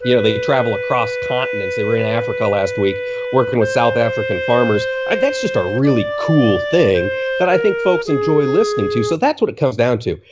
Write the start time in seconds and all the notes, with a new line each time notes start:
0.00 B4
3.58 C5
5.83 D5
6.92 C5
7.49 A#4
8.05 G#4